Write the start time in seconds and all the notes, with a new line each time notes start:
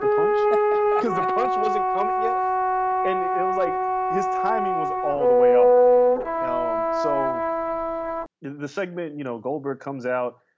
0.00 G#4
1.04 F#4
5.17 B3
6.21 E4